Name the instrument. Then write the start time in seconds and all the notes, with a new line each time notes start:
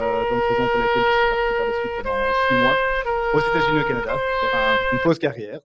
oboe
0.00 A#4
2.04 C5
3.05 A#4
4.08 C5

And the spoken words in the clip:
donc raison pour laquelle je suis parti par la suite pendant six mois aux États-Unis au Canada, faire une pause carrière.